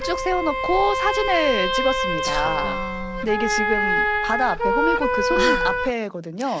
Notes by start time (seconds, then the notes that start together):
0.00 C5
3.26 G#4
4.59 A#4
5.00 B4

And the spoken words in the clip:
쭉 세워놓고 사진을 찍었습니다. 아. 근데 이게 지금 바다 앞에 홈이곳 그손 앞에거든요.